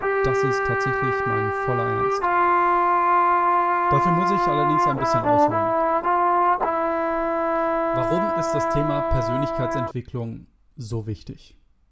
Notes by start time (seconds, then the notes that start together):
0.01 G4
2.21 F4
4.97 E4
5.23 D4
5.50 E4
6.03 F4
6.63 E4